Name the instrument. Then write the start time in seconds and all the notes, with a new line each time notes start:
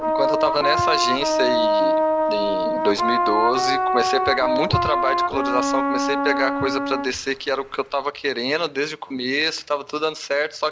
trombone
0.00 D#4
0.61 F4
1.19 D#4
2.97 F4
3.54 F#4
4.40 D#4
4.72 F4
5.33 C#4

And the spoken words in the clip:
Enquanto eu tava nessa agência e em 2012, comecei a pegar muito trabalho de colorização, comecei a pegar coisa para descer que era o que eu tava querendo desde o começo, tava tudo dando certo, só